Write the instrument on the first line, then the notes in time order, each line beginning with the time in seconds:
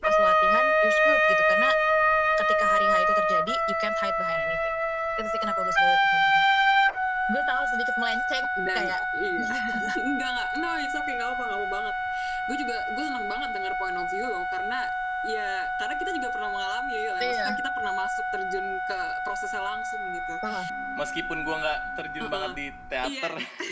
trumpet
0.03 D#5
3.46 E5
5.75 G5
6.92 F#5